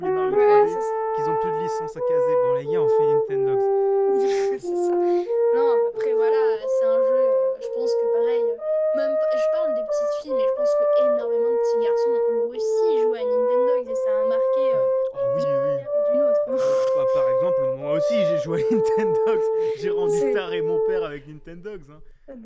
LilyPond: \new Staff \with { instrumentName = "horn" } { \time 4/4 \tempo 4 = 91 fis'8 gis'8 a'2 b'4 | a'4 g'2 f'4 | ais'4 a'4 c''4. ais'8~ | ais'4 dis''2 d''8 c''8 |
d''4 ais'2 a'4 | b'4 c''2 cis''4 | d''4 c''2 d''4 | a'2 gis'4 a'4 | }